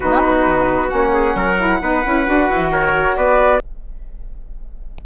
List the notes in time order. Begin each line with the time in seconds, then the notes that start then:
0.00 B3 D#4 F#4 B4
0.88 A#3 C#4 F#5
1.13 G#4
1.34 F#3 A#4
1.58 E4
1.81 B3 D#4 B4
2.04 C#4 E4
2.24 D4 F#4
2.49 E4
2.71 F#4 A#4 C#5
3.15 B3 B4 D5